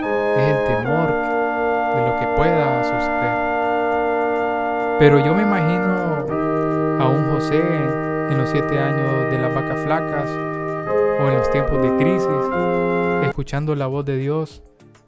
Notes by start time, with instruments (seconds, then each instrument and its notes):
0.00 tuba G#3, trombone D#4, horn C5, trumpet G#5
0.84 tuba A#3, trombone D4, horn A#4, trumpet F5
6.27 tuba D#3, trombone G4, trumpet D#5
10.85 tuba G#3, trombone G#4, horn C5
11.29 tuba A#3
11.69 trombone C4, tuba C4, horn G4
12.50 tuba F3, horn G#4, trumpet F5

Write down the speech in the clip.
es el temor de lo que pueda suceder. Pero yo me imagino a un José en los siete años de las vacas flacas o en los tiempos de crisis, escuchando la voz de Dios